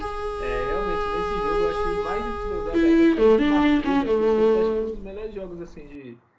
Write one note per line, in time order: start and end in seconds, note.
0.00 2.74 G#4
2.74 3.18 E4
3.18 3.38 A3
3.38 3.82 D4
3.84 4.06 C#4
4.06 4.93 A3